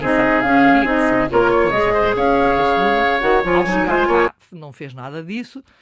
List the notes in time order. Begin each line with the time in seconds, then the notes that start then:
0.00 C4 D#4 G#4 D#5
0.41 C#4 F5
0.84 C4 D#4 D#5
1.29 A#3 F4 A#4 C#5
1.50 C#5
1.70 G#3 G#4 D#5
1.93 C5
2.15 C#4 C#5 F5
2.57 C#3
3.20 D#3 F#4 F#5
3.43 F3 F4 G#5
3.65 F#3 D#4
3.86 G#3 F4 C5
4.07 A#3 C#5